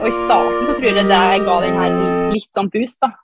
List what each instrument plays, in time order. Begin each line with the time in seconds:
0.00 double bass A#3, clarinet F4, viola A#4, flute D5
0.79 double bass G3, clarinet G4, flute D#5
1.58 double bass F3, clarinet C4, viola A4